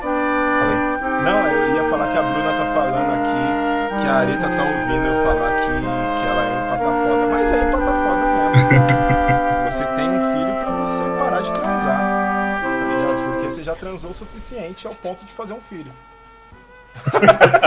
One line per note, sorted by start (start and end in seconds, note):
0.00 0.98 B3
0.00 0.99 D4
0.00 0.97 D5
0.00 1.96 G5
0.99 1.48 C4
0.99 2.92 D#4
0.99 1.95 G4
1.48 1.96 A#3
1.95 3.89 G#3
1.95 2.92 C5
1.95 3.89 F5
2.92 3.88 D4
2.92 4.39 A#4
3.89 4.36 G3
3.89 6.79 D#4
3.89 5.82 G5
4.36 4.85 F3
4.36 4.85 G#4
4.85 5.81 D#3
4.85 5.34 A#4
5.35 5.81 G4
5.81 6.77 G#3
5.81 6.78 C5
5.81 7.77 F5
6.77 7.74 A#3
6.77 9.70 D4
6.77 7.27 A#4
7.27 7.76 G#4
7.75 9.68 B3
7.75 10.67 G4
7.75 8.74 G5
8.74 9.70 F5
9.70 10.68 C4
9.70 11.14 C4
9.70 10.64 E5
10.64 11.62 F3
10.64 11.63 A4
10.64 12.57 D5
11.14 11.38 B3
11.42 11.59 A3
11.59 12.59 G3
11.59 12.56 B3
11.59 13.57 G4
12.60 13.57 C3
12.60 13.58 E4
12.60 13.59 C5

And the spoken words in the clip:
Falei. Não, eu ia falar que a Bruna tá falando aqui que a Areta tá ouvindo eu falar que, que ela é empata foda. Mas é empata foda mesmo. mano. você tem um filho pra você parar de transar. Tá ligado? Porque você já transou o suficiente ao ponto de fazer um filho.